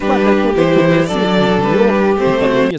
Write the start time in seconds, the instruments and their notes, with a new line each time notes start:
0.00 cello G3, viola D4, violin G4 B4
0.56 cello E3, viola E4, violin C5
1.06 cello F#3, viola D4, violin A4 D5
1.62 cello G3, violin B4
1.89 violin G4
2.16 cello A3, viola C4, violin C5
2.41 violin F#4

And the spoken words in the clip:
stvar, da je to neko deseti bio, tipa da nije